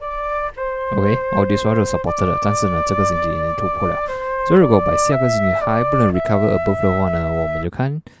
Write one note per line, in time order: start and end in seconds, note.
0.00 0.51 D5
0.56 2.05 C5
2.05 4.07 D5
4.07 4.58 C5
4.60 5.11 D5
5.11 5.60 E5
5.60 6.11 D5
6.12 7.65 E5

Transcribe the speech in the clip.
OK，我的说都 support 了，但是呢，这个星期已经突破了，所以如果把下个星期还不能 recover above 的话呢，我们就看